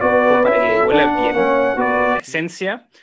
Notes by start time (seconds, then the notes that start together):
0.00 B3 F#4 B4 D5
0.44 C#4 E4 E5
0.66 A4
0.89 D4 F#5
1.14 B4
1.32 A#3 C#4 C#5
1.76 B3 F#4 B4 D5